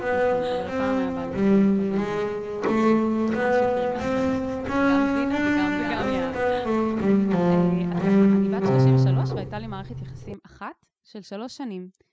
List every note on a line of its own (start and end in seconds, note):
0.00 0.66 B3
0.66 1.33 C4
1.33 1.97 G3
1.97 2.64 G#3
2.66 3.33 A3
3.34 3.99 B3
3.99 4.65 C4
4.68 5.31 C#4
5.31 5.98 D4
5.99 6.33 C4
6.34 6.65 B3
6.65 6.98 A3
7.00 7.32 G3
7.32 7.98 F3
8.00 8.65 G3
8.65 9.32 C3